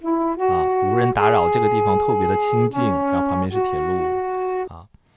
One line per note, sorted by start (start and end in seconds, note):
0.00 0.36 E4
0.36 1.14 F#4
1.16 2.69 G#4
2.69 3.47 C#4
3.49 4.66 F#4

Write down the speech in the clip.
啊，无人打扰，这个地方特别的清静。然后旁边是铁路啊，